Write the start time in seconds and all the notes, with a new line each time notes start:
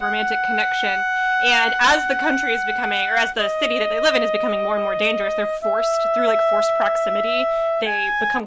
0.00 F#5
3.37 D#5
5.60 E5
7.85 G#5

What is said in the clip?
romantic connection. And as the country is becoming, or as the city that they live in is becoming more and more dangerous, they're forced through like forced proximity. They become